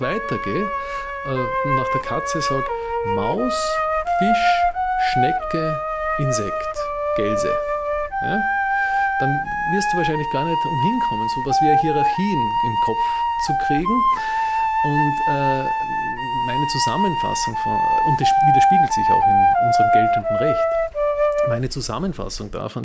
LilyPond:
\new Staff \with { instrumentName = "flute" } { \time 4/4 \tempo 4 = 89 cis''2 c''4 cis''4 | ais'4 dis''4 f''4 fis''4 | dis''2 d''2 | g''2 gis''4 ais''4~ |
ais''4 g''8 gis''8 ais''2 | g''8 c'''8 a''2. | ais''2 a''4 g''4 | a''8 g''8 f''4 e''4 d''4 | }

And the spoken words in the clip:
weitergehe und nach der Katze sage Maus, Fisch, Schnecke, Insekt, Gelse. Ja? Dann wirst du wahrscheinlich gar nicht umhin kommen, so was wie Hierarchien im Kopf zu kriegen. Und äh, meine Zusammenfassung von, und das widerspiegelt sich auch in unserem geltenden Recht. Meine Zusammenfassung davon